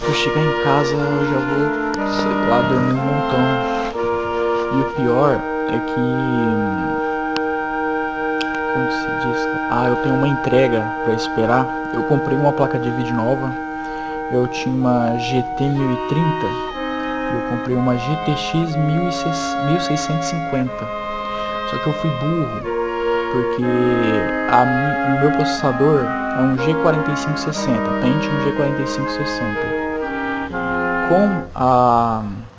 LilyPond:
<<
  \new Staff \with { instrumentName = "flute" } { \time 4/4 \tempo 4 = 61 d''4 ais'4 dis''4 f''4 | d''4 g''2.~ | g''1~ | g''2. fis''4 |
ais''4 gis''4 fis''4 f''4~ | f''4 dis''2 cis''4 | dis''4 f''4 dis''4 cis''4 | dis''8 cis''8 c''4 ais'4 gis'4 | }
  \new Staff \with { instrumentName = "oboe" } { \time 4/4 ais'4 f'4 ais'4 c''4 | ais'1~ | ais'1~ | ais'1 |
dis''2 c''4 cis''4~ | cis''4 c''2 ais'4 | gis'2~ gis'8 fis'8 f'4 | ais'4. gis'4 g'8 f'4 | }
  \new Staff \with { instrumentName = "clarinet" } { \time 4/4 f'4 d'2 c'4 | f'4 dis'2.~ | dis'1~ | dis'1 |
fis'4 dis'4 gis'2~ | gis'2. f'4 | dis'4 cis'4 c'4 cis'4 | dis'2~ dis'8 cis'8 c'4 | }
  \new Staff \with { instrumentName = "bassoon" } { \time 4/4 ais4. a8 g4 a4 | ais4 dis2.~ | dis1~ | dis1 |
dis'4 c'4 gis4 cis'4~ | cis'4 gis2 ais4 | c'4 cis'4 gis4 ais8 gis8 | g4 gis4 dis4 f4 | }
>>